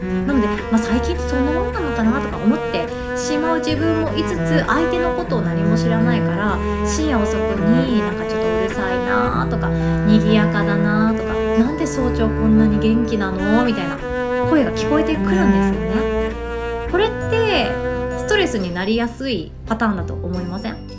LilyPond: \new Staff \with { instrumentName = "cello" } { \time 4/4 \tempo 4 = 103 fis8 gis8 ais4 b4 ais8 gis8 | ais4 b4. a8 gis8 e8 | b4 e2 gis4 | a4 e8 gis8 a4 b4 |
e2. a4 | d2. d'8 cis'8 | b4 a4 g4 a4 | ais4 b2. | }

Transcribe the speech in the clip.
なので、まあ、最近ってそんなもんなのかなとか思ってしまう自分もいつつ相手のことを何も知らないから深夜遅くになんかちょっとうるさいなとか賑やかだなとかなんで早朝こんなに元気なのみたいな声が聞こえてくるんですよね。これってストレスになりやすいパターンだと思いません？